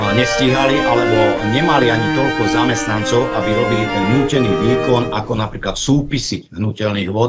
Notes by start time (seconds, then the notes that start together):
0.00 C4 A#4 D5 G5
0.24 A#3
0.46 C4 D#4 C5 G#5
0.72 G5
0.90 D4 F4 F5
1.16 A#4
1.36 D#4 G5
1.82 D#3
2.25 D#4
2.73 D4
2.97 C4 C5
3.20 A#3
3.40 G#3 F5
3.84 A#3 D4 A#4
4.11 G#4
4.31 D#3 A#3 G4 D#5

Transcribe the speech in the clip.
nestíhali alebo nemali ani toľko zamestnancov, aby robili ten nútený výkon, ako napríklad súpisy hnutelných